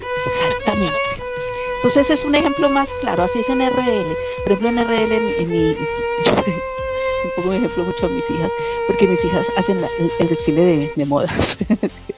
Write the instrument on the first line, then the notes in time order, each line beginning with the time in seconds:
violin
0.02 B4
0.59 C#5
1.17 B4
2.34 C#5
2.87 B4
4.59 A#4
5.49 A4
5.75 A#4
6.36 C5
7.49 A#4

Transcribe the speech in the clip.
Exactamente. Entonces es un ejemplo más claro, así es en RL. Por ejemplo, en RL, en mi, un poco un ejemplo mucho a mis hijas, porque mis hijas hacen el, desfile de, modas.